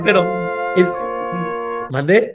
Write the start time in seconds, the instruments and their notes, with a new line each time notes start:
0.00 tuba A3, trombone F4, horn C5, trumpet F5
0.93 tuba A#3, trumpet C#5
1.42 horn A#4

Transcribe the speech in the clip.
Pero es. ¿Mandé?